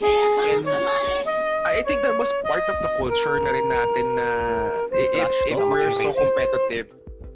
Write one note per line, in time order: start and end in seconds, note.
0.01 0.62 G#4
0.63 1.24 C#5
1.24 1.83 D#5
1.83 2.43 C#5
2.43 3.04 D#5
3.08 4.90 A#4
4.90 5.51 C5
5.52 6.13 G4
6.13 6.72 C5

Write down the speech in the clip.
And I think that was part of the culture na rin natin na if, Trash if talk. we're so competitive